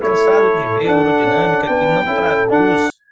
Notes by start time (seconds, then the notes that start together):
0.00 A3 E4 A4 C#5
0.82 D4 F#5
1.23 C#4
1.66 B3 B4 G5
2.05 C#4 E4 A4
2.49 D4 F#5